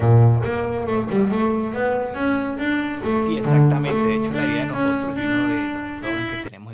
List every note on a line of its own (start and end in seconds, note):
0.00 0.42 A#2
0.44 0.86 A#3
0.86 1.08 A3
1.09 1.31 G3
1.31 1.73 A3
1.73 2.14 B3
2.14 2.57 C#4
2.58 3.01 D4
3.04 3.44 A3
3.44 3.88 D3
3.89 4.33 A3
4.33 4.73 D4
4.73 5.16 C#4
5.16 6.02 D4
6.02 6.46 E4